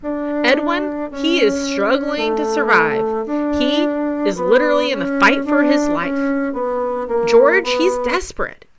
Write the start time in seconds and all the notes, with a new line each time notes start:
0.02 D4
1.10 C#4
2.17 A3
3.25 D4
4.35 B3
4.90 C#4
5.45 D4
6.00 C#4
6.53 B3
7.08 A#3
7.63 B3